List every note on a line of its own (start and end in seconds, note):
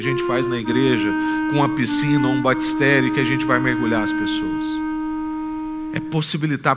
0.00 0.62 F4
0.62 1.84 D#4
1.84 2.45 D4
2.47 6.17 D#4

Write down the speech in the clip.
gente faz na igreja, com uma piscina ou um batistério que a gente vai mergulhar as pessoas. É possibilitar